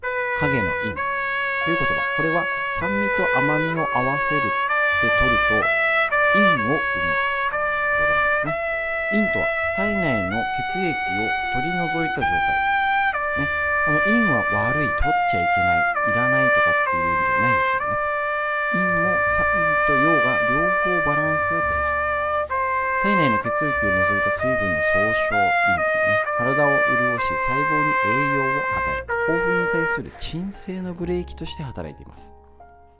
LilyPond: \new Staff \with { instrumentName = "trumpet" } { \time 4/4 \tempo 4 = 64 b'4 cis''2 b'4 | cis''4 d''4 e''8 d''8 cis''4 | d''4 e''2 fis''4~ | fis''4 g''4 d''2 |
f''4 d''4 c''4 d''4~ | d''1 | c''4 d''4 dis''4 f''8 dis''8 | d''4 c''2 ais'4 | }